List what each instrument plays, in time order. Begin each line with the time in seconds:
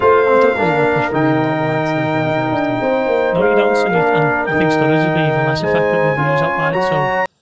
0.00 tuba A3, trombone F4, horn C5, trumpet F5
0.27 trombone C4
0.55 tuba A#3, trombone D4, horn A#4
1.12 tuba D#3, trombone D#4, trumpet G5
2.26 tuba D#4
2.51 tuba D4
2.80 tuba C4, horn C5
3.06 tuba A#3
3.36 tuba G#3, trumpet F5
3.90 tuba A#3, trombone D4, horn A#4
4.46 tuba D#3, trombone D#4, trumpet G5
5.59 tuba G#3, horn C5, trumpet G#5
6.16 tuba C#4, trombone F4, horn C#5
6.72 tuba F#3, trombone F#4, trumpet A#5